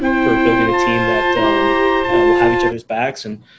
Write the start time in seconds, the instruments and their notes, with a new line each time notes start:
0.00 tuba C4, viola E4, oboe C5, trumpet G5
0.66 tuba F4, viola F4, trumpet A5
1.35 tuba E4, trumpet A#5
1.41 viola G4
2.03 viola F4, tuba F4, trumpet A5